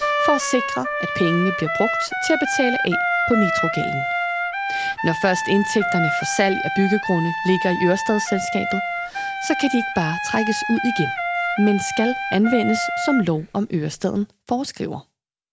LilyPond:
\new Staff \with { instrumentName = "trumpet" } { \time 4/4 \tempo 4 = 145 d''4 cis''4 d''2 | e''4 fis''4 g''4 f''4 | e''4 f''2 g''4 | a''2 f''4 g''4~ |
g''4 a''2. | f''2 g''2 | gis''2 g''4 f''4 | g''2 f''2 | }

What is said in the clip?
for at sikre, at pengene bliver brugt til at betale af på metrogælden. Når først indtægterne for salg af byggegrunde ligger i Ørestadsselskabet, så kan de ikke bare trækkes ud igen, men skal anvendes som lov om Ørestaden foreskriver.